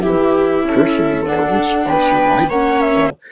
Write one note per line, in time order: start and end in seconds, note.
0.00 0.63 E3
0.00 1.25 E4
0.00 0.63 G4
0.00 1.24 E5
0.63 1.24 C#4
0.63 1.89 A4
1.25 2.49 D4
1.25 1.87 D4
1.25 1.87 F#5
1.87 2.49 B3
1.87 2.49 B4
1.87 2.49 G5
2.49 3.10 A#3
2.49 3.10 C#4
2.49 3.10 C#5
2.49 2.81 F#5
2.81 3.10 E5